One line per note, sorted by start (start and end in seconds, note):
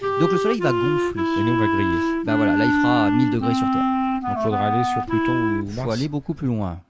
0.00 0.56 G4
0.57 1.13 F4
1.14 2.25 E4
2.25 3.37 D4
3.38 4.21 C4
4.21 4.35 B3
4.35 4.49 A3
4.50 5.06 B3
5.07 5.63 E4